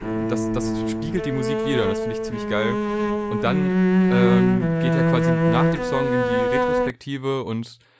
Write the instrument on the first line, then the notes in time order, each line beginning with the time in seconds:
cello
0.02 A2
1.16 A3
2.32 G#3
3.45 F#3
4.60 E3
5.76 B3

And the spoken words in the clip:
Das das spiegelt die Musik wieder und das finde ich ziemlich geil. Und dann ähm, geht er quasi nach dem Song in die Retrospektive und